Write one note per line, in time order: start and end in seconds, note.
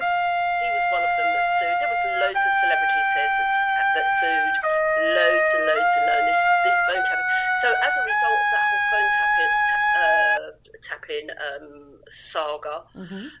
0.00 2.31 F5
2.34 4.63 G5
4.63 5.75 D#5
5.75 6.90 F5
6.93 8.07 F#5
8.07 10.37 G#5